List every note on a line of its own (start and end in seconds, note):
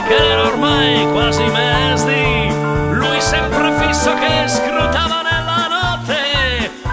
0.00 0.53 A3
0.00 0.54 E4
0.00 0.25 A5
0.07 0.55 C#5
0.28 0.51 G5
0.51 3.01 D3
0.51 2.99 D4
0.51 4.00 A4
0.51 2.99 F#5
2.99 3.49 C#4
2.99 3.49 E4
2.99 3.50 G5
3.49 3.99 D4
3.49 4.49 D4
3.49 3.98 F#5
3.98 4.96 B3
3.98 4.23 B4
3.98 4.96 G5
4.23 4.47 C#5
4.49 4.74 B3
4.49 4.96 D5
4.74 4.96 E4